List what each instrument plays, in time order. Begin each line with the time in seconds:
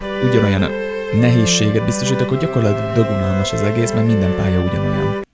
0.00 cello G3, viola G4, violin B4, clarinet D5
0.56 viola A4, clarinet C5, violin C5
1.16 cello F3, clarinet D5
1.72 cello G3, viola G4, violin B4
2.30 cello C3, violin C5, clarinet E5
2.89 cello C4
3.21 cello B3
3.49 cello A3, viola A4
3.75 cello G3
4.06 cello F#3, clarinet D5
4.64 cello G3, viola G4, violin B4